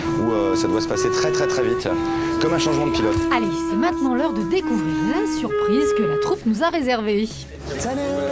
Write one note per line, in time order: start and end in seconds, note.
0.00 0.90 E4
0.90 1.81 F#4
1.85 4.57 E4
4.57 5.46 D#4
5.46 6.37 G#4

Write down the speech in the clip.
où euh, ça doit se passer très très très vite, comme un changement de pilote. Allez, c'est maintenant l'heure de découvrir la surprise que la troupe nous a réservée.